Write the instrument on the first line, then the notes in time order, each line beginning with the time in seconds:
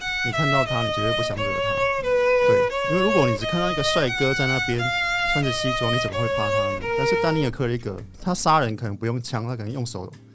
violin
0.00 F#5
0.32 E5
0.65 D#5
1.37 C#5
2.02 B4
2.70 C#5
3.41 D#5
4.06 F#5
4.78 F5
5.42 D#5
6.12 C#5
6.81 A#4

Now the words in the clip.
你看到他，你绝对不想惹他。对，因为如果你只看到一个帅哥在那边穿着西装，你怎么会怕他呢？但是丹尼尔·克雷格，他杀人可能不用枪，他可能用手